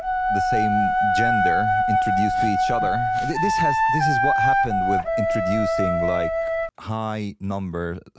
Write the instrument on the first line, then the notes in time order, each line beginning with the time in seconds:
flute
0.00 F#5
3.33 A5
3.99 G5
4.68 F#5
5.04 E5